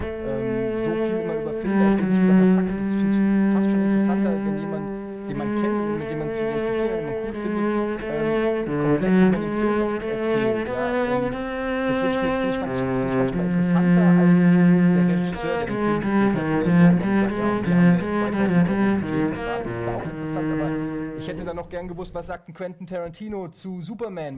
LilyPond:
\new Staff \with { instrumentName = "cello" } { \time 4/4 \tempo 4 = 90 a2~ a8 g8 fis4 | g1 | gis4 a2 gis4 | a4 d8 fis8 gis4 a4 |
b4 c'2 c4 | f2. ais8 gis8 | g8 dis8 f8 g8 gis8 f8 gis8 g16 f16 | g8 dis8 ais8 ais,8 dis2 | }